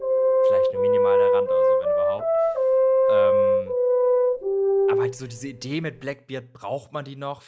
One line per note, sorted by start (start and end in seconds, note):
0.00 0.73 C5
0.73 1.46 B4
1.46 1.82 C5
1.82 2.19 D5
2.19 2.55 E5
2.55 3.65 C5
3.66 4.39 B4
4.41 5.15 G4